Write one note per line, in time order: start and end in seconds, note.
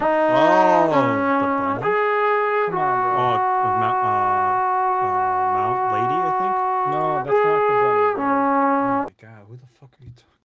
0.00 0.90 D#4
0.90 1.81 C#4
1.82 2.72 G#4
2.72 7.26 F#4
7.27 8.16 G#4
8.16 9.07 C#4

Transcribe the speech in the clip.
Oh, the bunny? Come on, bro. Oh, uh, Mount, uh, uh, Mount Lady, I think. No, that's not the bunny, bro. Oh my god, who the fuck are you talking?